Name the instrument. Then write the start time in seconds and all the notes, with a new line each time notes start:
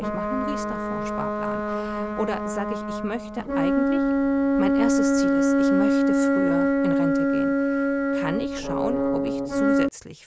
bassoon
0.00 G#3
3.46 C#4
8.62 C#3
9.48 C#4